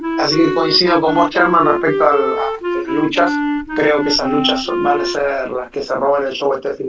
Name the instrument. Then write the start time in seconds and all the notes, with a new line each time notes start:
clarinet
0.00 E4
0.28 F#4
0.83 E4
1.03 D4
1.33 E4
1.58 F4
1.83 G4
2.08 A4
2.61 F4
2.84 E4
3.13 D4
3.65 D#4
3.91 D4
4.18 C4
4.65 F4